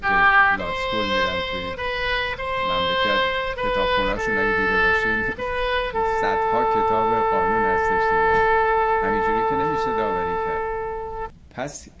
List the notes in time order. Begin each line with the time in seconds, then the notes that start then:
0.02 G4
0.58 C5
1.77 B4
2.38 C5
3.56 B4
4.16 A4
5.38 B4
5.93 A4